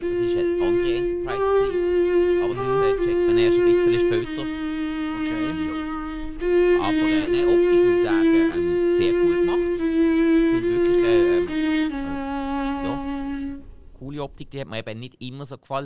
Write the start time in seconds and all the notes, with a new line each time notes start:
0.02 F4
1.28 G4
1.69 F4
2.56 G4
2.98 F4
4.24 D#4
6.40 F4
6.81 D#4
7.26 F4
8.09 E4
8.53 F4
9.79 E4
10.62 F4
11.48 D#4
11.90 C#4